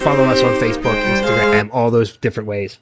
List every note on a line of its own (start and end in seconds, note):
0.00 0.61 C4
0.00 1.21 D#4
0.00 0.81 G4
0.00 0.80 C5
0.62 0.82 A#3
0.83 1.03 G#3
0.83 1.62 C5
0.83 1.23 G5
1.04 1.23 G3
1.22 1.62 G#3
1.22 1.62 G#4
1.22 1.62 F5